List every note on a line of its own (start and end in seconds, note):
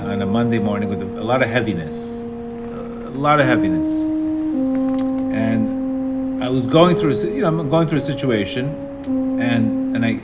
0.00 3.39 A#3
3.39 4.52 D#4
4.52 6.78 C4
6.79 7.92 G#3
7.94 9.06 C#4
9.06 10.18 C4